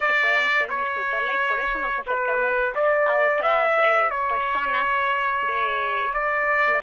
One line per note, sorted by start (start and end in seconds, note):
0.00 0.68 D5
0.68 2.05 C#5
2.06 2.74 B4
2.74 3.42 D5
3.42 4.10 E5
4.10 6.13 C#5
6.13 6.80 D5